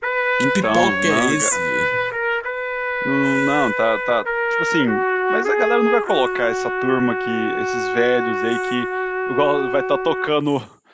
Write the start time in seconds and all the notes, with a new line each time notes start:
0.02 B4
0.62 C#5
1.51 B4
2.12 A#4
2.44 B4
4.25 A#4
4.87 F#4
5.44 G#4
6.07 F#4